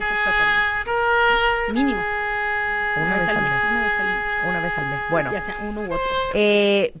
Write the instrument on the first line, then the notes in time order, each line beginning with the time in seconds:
oboe
0.00 G#4
0.86 A#4
1.75 G#4
5.89 C5